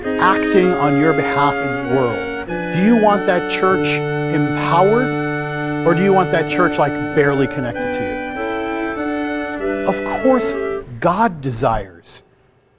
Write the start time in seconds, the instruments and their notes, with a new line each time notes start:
0.00 tuba C4, cello D#4, clarinet G#4, trumpet D#5
0.61 cello C#4, tuba C#4, trumpet F5
1.83 tuba A#3, clarinet A#4, trumpet F#5
2.46 tuba F3, cello D4, clarinet B4, trumpet G#5
3.08 tuba F#3, clarinet A4, trumpet F#5
3.70 tuba D3
6.48 tuba D4
7.12 tuba C#4
7.70 clarinet B4, trumpet G5
7.77 tuba B3
8.34 tuba C#4, cello E4, clarinet A4
8.96 cello D4, tuba D4, trumpet F#5
9.58 tuba G3, clarinet B4, trumpet E5
10.18 tuba A3, cello C#4, clarinet A4
10.51 clarinet G4